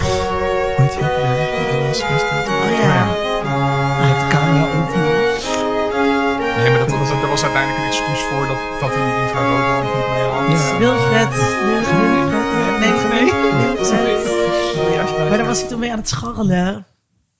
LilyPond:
<<
  \new Staff \with { instrumentName = "violin" } { \time 4/4 \tempo 4 = 122 cis''2 dis''2 | f''4 fis''8 dis''4. f''4~ | f''2 fis''4 dis''4 | f''4 g''4 gis''2~ |
gis''2. f''4 | dis''4 f''4 fis''4 gis''4~ | gis''4 fis''2 f''4 | dis''4 d''4 dis''2 | }
  \new Staff \with { instrumentName = "viola" } { \time 4/4 ais'2 b'2~ | b'4 ais'4 gis'2~ | gis'2 ais'4 gis'4~ | gis'4 ais'4 c''2~ |
c''2 dis''4 cis''4 | c''4 cis''2 dis''4 | cis''4 dis''2 cis''8 c''8 | ais'1 | }
  \new Staff \with { instrumentName = "saxophone" } { \time 4/4 fis'1 | gis'4 cis'4. c'8 cis'4~ | cis'2. dis'4 | cis'2 dis'2~ |
dis'2 gis'2~ | gis'2 ais'4 gis'8 fis'8 | f'4 ais'4 gis'2 | fis'4 f'4 fis'2 | }
  \new Staff \with { instrumentName = "double bass" } { \time 4/4 fis2 b4 ais4 | gis4 fis4 gis4 cis4~ | cis4 cis'8 c'8 ais4 c'4 | cis'4 ais4 gis2~ |
gis2 c'4 cis'4 | gis4 cis'8 c'8 ais4 c'4 | cis'2 c'4 cis'4 | fis8 gis8 ais4 dis2 | }
>>